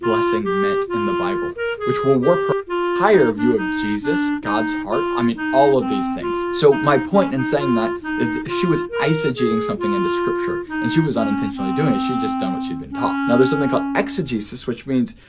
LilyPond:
\new Staff \with { instrumentName = "clarinet" } { \time 4/4 \tempo 4 = 135 f'4 g'4 f'4. ais'8 | gis'4 g'4 f'4 dis'8 d'8 | dis'4 d'4 dis'4 f'4 | dis'4 c'4 f'4 dis'4 |
cis'8 dis'8 f'4 dis'4 f'4 | ais'4 gis'4 f'2 | dis'4 cis'4 c'2~ | c'4 cis'2. | }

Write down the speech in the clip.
blessing meant in the Bible, which will warp her higher view of Jesus, God's heart. I mean, all of these things. So my point in saying that is that she was eisegeting something into scripture and she was unintentionally doing it. She'd just done what she'd been taught. Now there's something called exegesis, which means